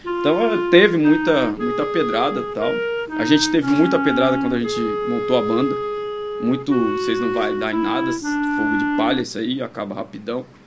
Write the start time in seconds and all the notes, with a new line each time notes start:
0.03 F4
1.01 D#4
1.57 G#4
2.57 A#4
3.07 D#4
3.59 C#4
4.60 G#4
6.68 F#4
7.68 E4
8.20 D4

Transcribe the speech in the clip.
Então eh, teve muita, muita pedrada e tal. A gente teve muita pedrada quando a gente montou a banda. Muito, vocês não vai dar em nada, fogo de palha, isso aí acaba rapidão.